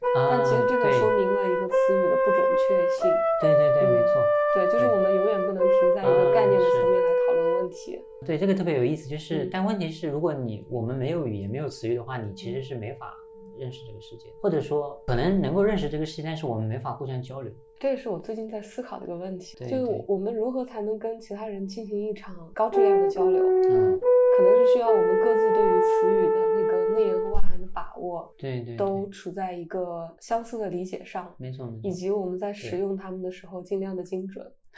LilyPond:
\new Staff \with { instrumentName = "horn" } { \time 4/4 \tempo 4 = 70 b'2 c''4. e''8 | d''2~ d''8 c''8 b'4~ | b'4 a'2.~ | a'1~ |
a'1~ | a'1~ | a'2~ a'8 g'8 fis'4 | b'4 a'2. | }